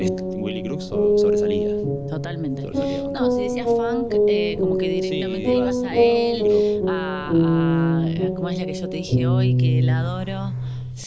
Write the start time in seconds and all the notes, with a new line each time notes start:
0.00 F#3
0.92 G#3
1.83 C#3
2.73 C#4
3.19 B3
3.64 A#3
4.09 G#3
4.57 F#3
5.44 B3
5.94 A#3
6.39 G#3
6.80 F#3
7.29 E3
8.17 F#3
9.10 B2